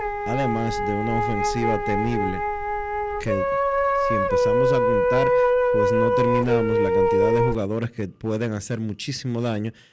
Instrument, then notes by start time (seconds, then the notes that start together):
flute
0.00 G#4
3.26 C#5
4.29 B4
6.47 A#4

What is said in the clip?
además de una ofensiva temible que si empezamos a contar, pues no terminamos la cantidad de jugadores que pueden hacer muchísimo daño